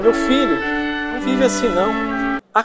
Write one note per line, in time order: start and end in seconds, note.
0.00 0.60 C#4
0.00 0.62 E4
0.00 1.21 A4
0.00 0.60 E5
0.60 1.82 D4
0.60 1.19 D4
0.60 1.20 F#5
1.19 1.79 G3
1.19 1.77 B4
1.19 2.39 E5
1.77 2.39 A3
1.77 2.39 C#4
1.77 2.06 A4
2.09 2.39 G4